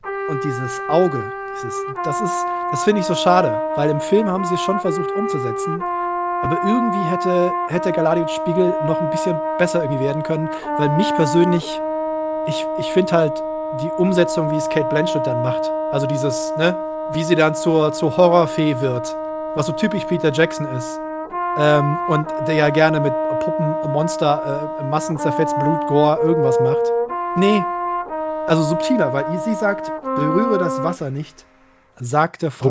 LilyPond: \new Staff \with { instrumentName = "trombone" } { \time 4/4 \tempo 4 = 62 g'2 f'4 dis'4~ | dis'8 f'8 g'4 f'2 | dis'2. d'4 | dis'1~ |
dis'1~ | dis'2 f'4 dis'4~ | dis'2 d'4 ais4 | f'4 dis'2 c'4 | }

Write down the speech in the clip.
und dieses Auge, dieses, das ist, das finde ich so schade, weil im Film haben sie es schon versucht umzusetzen. Aber irgendwie hätte, hätte Galadriels Spiegel noch ein bisschen besser irgendwie werden können, weil mich persönlich, ich, ich finde halt die Umsetzung, wie es Kate Blanchett dann macht, also dieses, ne, wie sie dann zur, zur Horrorfee wird, was so typisch Peter Jackson ist. Ähm, und der ja gerne mit Puppen, Monster, äh, Massen zerfetzt, Blut, Gore, irgendwas macht. Nee. Also subtiler, weil sie sagt, berühre das Wasser nicht, sagte Frau.